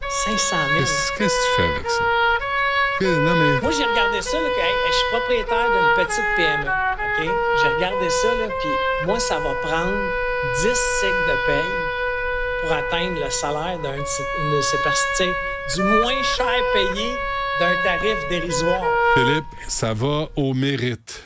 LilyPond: \new Staff \with { instrumentName = "oboe" } { \time 4/4 \tempo 4 = 99 cis''2 b'4 ais'4 | cis''4 b'4 ais'4 b'4~ | b'4 ais'4 gis'4 fis'8 gis'8 | ais'4 b'4 c''4 b'4~ |
b'1~ | b'2. cis''4~ | cis''2 d''8 cis''8 b'4 | cis''2~ cis''8 b'8 ais'4 | }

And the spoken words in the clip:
500 000. Qu'est-ce qu'est-ce que tu fais avec ça? Que- non, mais... Moi, j'ai regardé ça, là, que, hey, je suis propriétaire d'une petite PME, OK? J'ai regardé ça, là, puis moi, ça va prendre 10 cycles de paye pour atteindre le salaire d'un de ces- personnes, tu sais, du moins cher payé d'un tarif dérisoire. Philippe, ça va au mérite.